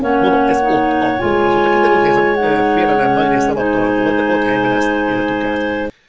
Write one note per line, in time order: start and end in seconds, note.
0.00 1.19 A#3
0.00 0.59 C#4
0.00 3.54 C#5
0.00 1.19 F#5
0.61 1.18 D#4
1.18 5.90 G#3
1.18 2.36 F4
1.18 2.35 G#5
2.35 2.97 D#4
2.35 3.52 F#5
2.98 3.57 C#4
3.53 5.90 D#4
3.53 5.90 C5
3.53 5.88 G#5